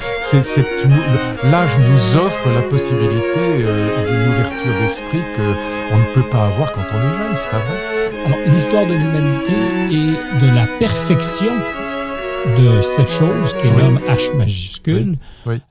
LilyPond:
<<
  \new Staff \with { instrumentName = "violin" } { \time 4/4 \tempo 4 = 133 f''4 dis''16 fis''8. gis''8 fis''8 f''4 | dis''2 cis''2 | dis''4 f''4 g''4 gis''4~ | gis''2 dis''4 e''4~ |
e''4 fis''4 gis''2~ | gis''4 a''4 fis''2 | e''1 | dis''4 cis''2 b'4 | }
  \new Staff \with { instrumentName = "violin" } { \time 4/4 cis''8 c''8 ais'4 dis''4 cis''4~ | cis''4 c''4 gis'4 ais'4 | gis'2 ais'4 c''4~ | c''2. cis''4~ |
cis''2 c''2 | cis''2 b'2~ | b'2 cis''2 | b'2 ais'4 fis'4 | }
  \new Staff \with { instrumentName = "viola" } { \time 4/4 ais'8 gis'8 fis'8 f'8 dis'4 ais'4~ | ais'4 gis'8 fis'8 f'2 | dis'4 cis'2 dis'4~ | dis'2 gis'2~ |
gis'4 a'4 dis'2 | e'2 dis'2 | gis'2. fis'4~ | fis'4 gis'4 fis'8 e'8 dis'4 | }
  \new Staff \with { instrumentName = "cello" } { \time 4/4 ais4 dis'8 cis'8 c'4 ais8 gis8 | fis4 gis4 cis4 ais4 | c'4 cis'4 ais4 gis4~ | gis2. cis'4~ |
cis'8 b8 a4 gis2 | cis'4 fis4 b2 | e4 e'4 cis'4 ais4 | b4 e4 fis4 b,4 | }
>>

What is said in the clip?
c'est, une, l'âge nous offre la possibilité euh, d'une ouverture d'esprit que on ne peut pas avoir quand on est jeune, c'est pas vrai. Alors, l'histoire de l'humanité et de la perfection de cette chose qui est Oui. l'homme H majuscule, Oui,